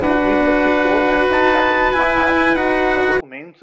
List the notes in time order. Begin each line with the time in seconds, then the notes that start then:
0.00 D4 F#4 B4 F#5
1.29 D#4 A5
1.91 E4 G#5
2.54 D#4 F#4 F#5